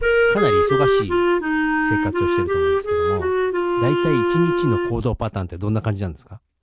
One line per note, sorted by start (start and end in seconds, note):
0.01 0.36 A#4
0.36 0.68 G#4
0.68 1.03 G4
1.08 1.40 F4
1.40 2.10 D#4
2.11 2.46 F4
2.46 2.81 G4
2.84 3.19 G#4
3.19 3.51 F#4
3.51 4.93 F4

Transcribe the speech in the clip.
かなり忙しい生活をしてると思うんですけども、大体一日の行動パターンってどんな感じなんですか？